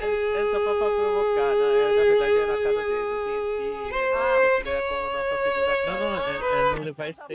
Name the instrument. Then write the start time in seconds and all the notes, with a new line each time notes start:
violin
0.00 G#4
3.91 C5
4.65 C#5
6.41 B4